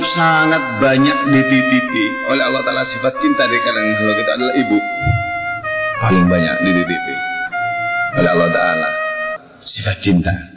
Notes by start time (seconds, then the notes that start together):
0.00 C5
0.96 C#5
1.25 D#5
1.88 C5
3.14 C#5
3.73 D#5
4.39 F5
5.63 D#5
5.94 C#5
6.26 D#5
6.86 F#5
7.51 F5
8.11 D#5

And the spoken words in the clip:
sangat banyak dititipi oleh Allah Ta'ala sifat cinta di kalangan makhluk itu adalah ibu. Paling banyak dititipi oleh Allah Ta'ala sifat cinta